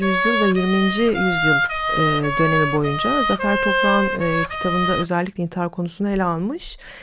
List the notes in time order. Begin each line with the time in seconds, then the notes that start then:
0.01 C#5
0.55 D#5
1.14 F5
1.68 D#5
2.22 C#5
2.83 D#5
3.38 C5
4.19 C#5
4.49 D#5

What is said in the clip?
yüzyıl ve 20. yüzyıl dönemi boyunca Zafer Toprağ'ın kitabında özellikle intihar konusunu ele almış.